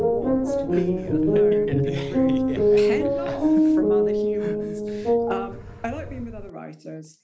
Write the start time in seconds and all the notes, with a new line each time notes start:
0.00 A#3
0.24 C4
0.46 C#4
0.68 F3
0.86 F#3
1.09 D#3
1.26 G#3
1.72 C#3
2.13 C4
2.57 G#3
2.99 C#4
3.40 D#4
3.80 G#3
5.05 A#3